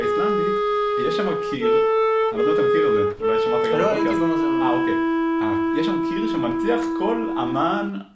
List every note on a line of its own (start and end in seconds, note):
0.00 1.57 G#4
1.59 2.34 A4
2.34 3.13 G#4
3.19 3.95 A4
3.95 7.89 E4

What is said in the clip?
האיסלנדית, יש שם קיר, אני לא יודע אם אתה מכיר את זה, אולי שמעת גם לא בפודקאסט. הייתי במוזיאון. אה, אוקיי. אה, יש שם קיר שמנציח כל אמן